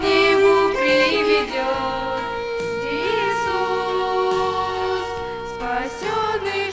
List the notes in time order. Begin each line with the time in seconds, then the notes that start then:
0.01 G4
0.74 C5
1.11 G#4
1.48 A#4